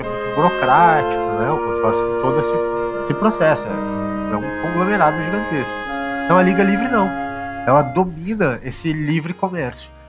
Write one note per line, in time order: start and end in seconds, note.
0.00 0.74 G#3
0.00 0.36 G#4
0.00 1.47 C5
0.00 0.73 D#5
0.36 0.72 F#4
0.72 1.47 A3
0.72 3.65 F4
0.72 1.47 F5
1.47 2.93 A#3
1.47 4.40 A#4
1.47 3.66 D5
2.93 3.65 G#3
3.65 4.39 G3
3.65 5.84 D#4
3.65 4.39 D#5
4.39 5.12 G#3
4.39 8.06 G#4
4.39 5.86 C5
5.14 5.84 G#2
5.84 8.03 C#3
5.84 8.06 C#4
5.84 8.06 F5